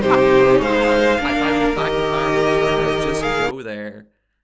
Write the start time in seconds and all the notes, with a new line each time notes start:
0.00 C3 D#4 G4 C5
0.60 G#3 C5 F5
1.19 A#3 D4 A#4
1.75 D#3 G4 D#5
3.20 G#4 F5